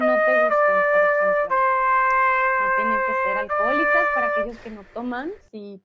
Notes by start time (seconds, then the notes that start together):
0.00 D#5
0.50 D5
1.49 C5
3.49 D5